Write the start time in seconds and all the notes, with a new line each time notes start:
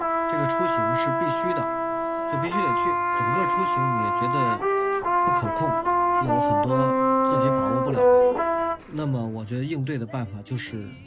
0.00 E4
2.51 F4
4.61 G4
5.04 F4
5.43 E4
5.84 F4
6.26 D4
6.67 C4
7.93 B3
8.37 E4